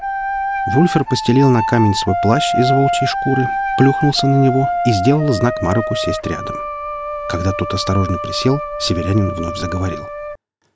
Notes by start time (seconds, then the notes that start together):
0.00 G5
1.05 A5
2.06 F5
3.09 G5
4.14 F5
5.17 D#5
6.22 D5